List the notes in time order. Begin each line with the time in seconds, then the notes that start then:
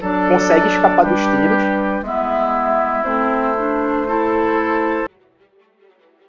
0.00 F#3 D4 A4 D5
1.02 G3 G4 B4
2.01 G#3 B3 E4 E5
3.04 A3 C4 C5
3.57 D4
4.07 E4 A4